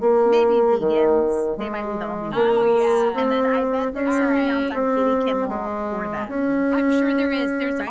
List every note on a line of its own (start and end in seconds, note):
0.00 0.79 A#3
0.79 1.57 D#3
1.57 2.34 G#3
2.34 3.13 A#3
3.13 3.92 C4
3.93 4.72 C#4
4.73 5.48 C4
5.48 6.27 G#3
6.28 7.86 C#4